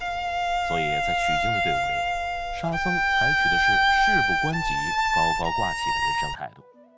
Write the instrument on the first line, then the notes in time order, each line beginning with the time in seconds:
violin
0.00 F5
2.71 G5
4.52 A5
5.44 A#5